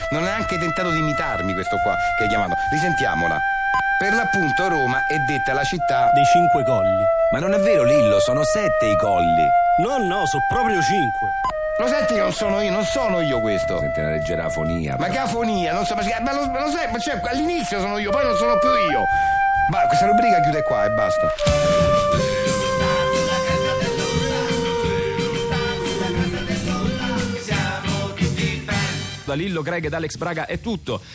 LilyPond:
\new Staff \with { instrumentName = "flute" } { \time 4/4 \tempo 4 = 73 e''2 f''4 g''4~ | g''2. f''4 | e''4 d''4 dis''4 f''4 | g''2 dis''4 e''4~ |
e''2 f''2~ | f''2 d''4 g''4 | f''4 dis''4 d''4 c''4~ | c''4 ais'2. | }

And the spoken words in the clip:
Non ha neanche tentato di imitarmi questo qua che hai chiamato. Risentiamola. Per l'appunto Roma è detta la città Dei cinque colli. Ma non è vero Lillo, sono sette i colli. No, no, sono proprio cinque. Lo senti che non sono io, non sono io questo. Senti una leggera afonia. Ma però. che afonia, non so, ma, ma lo, ma lo sai, ma cioè, all'inizio sono io, poi non sono più io. Ma questa rubrica chiude qua e basta. Da Lillo, Greg ed Alex Braga è tutto.